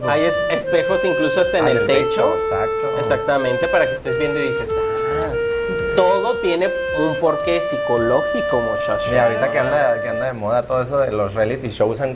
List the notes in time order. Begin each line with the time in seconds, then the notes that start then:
0.00 D5
0.63 C5
1.57 A#4
1.88 A4
3.34 C5
4.04 A#4
4.66 A4
5.29 A#4
6.59 C5
7.23 D5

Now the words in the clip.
pues, Hay es- espejos incluso hasta en Ah, el techo. Exacto. Exactamente, para que estés viendo y dices, ah, todo tiene un porqué psicológico, muchacho. Y ahorita que anda, que anda de moda todo eso de los reality shows en-